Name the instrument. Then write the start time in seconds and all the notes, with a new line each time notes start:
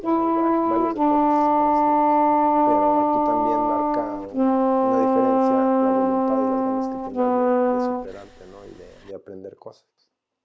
saxophone
0.00 E4
0.93 D4
4.31 C4
7.11 B3